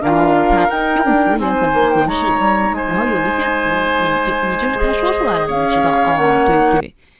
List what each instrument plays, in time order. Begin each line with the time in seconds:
0.00 bassoon D4, clarinet F4, oboe A#4, flute F5
0.69 clarinet D#4, bassoon D#4, flute G5
1.04 bassoon D4
1.37 bassoon C4, oboe C5, flute G#5
1.73 bassoon A#3
1.90 flute G5
2.06 bassoon G#3, oboe C#5, flute A#5
2.38 bassoon G3
2.71 bassoon G#3, oboe C5, flute G#5
4.76 clarinet G#4, flute D#5
5.46 bassoon C#4, oboe C#5, flute F5
6.15 bassoon A#3, clarinet C#4, flute F#5
6.49 clarinet D#4